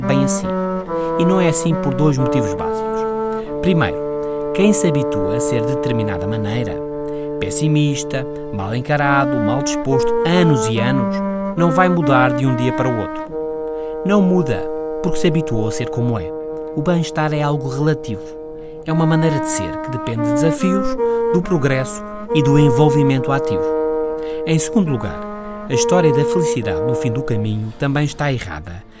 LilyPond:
\new Staff \with { instrumentName = "bassoon" } { \time 4/4 \tempo 4 = 70 g8 fis8 e4 fis8 d8 a4 | d1~ | d2~ d8 d'4 ais8 | a8 g4 c'8 d'8 dis'4 dis8~ |
dis1~ | dis2 dis'4. d'8 | c'8 ais8 gis4 ais4 dis4~ | dis4 gis4 ais4 dis4 | }